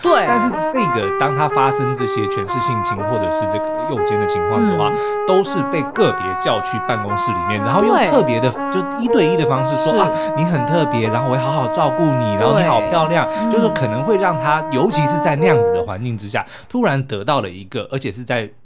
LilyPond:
\new Staff \with { instrumentName = "trombone" } { \time 4/4 \tempo 4 = 121 g'8 f'8 dis'8 f'8 g'4 gis'4 | g'4 f'4 dis'2 | gis'2. cis'4 | fis'2~ fis'16 f'4 cis'8.~ |
cis'16 dis'4 cis'4 ais4 dis'8.~ | dis'4~ dis'16 d'4 dis'4.~ dis'16~ | dis'1~ | dis'2 d'4 ais4 | }